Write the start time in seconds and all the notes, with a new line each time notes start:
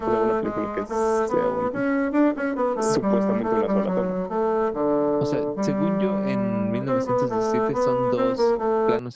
0.00 A3
0.42 G#3
0.89 A3
1.28 B3
1.72 C#4
2.12 D4
2.36 C#4
2.55 B3
2.75 A3
3.02 G3
3.42 A3
3.66 G3
3.86 F#3
4.29 A3
4.73 D3
5.55 G3
6.86 C4
7.05 B3
7.29 A3
7.72 B3
8.16 C4
8.36 A#3
8.58 A3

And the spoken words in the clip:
O sea, una película que sea un supuestamente una sola toma. O sea, según yo, en 1917 son dos planos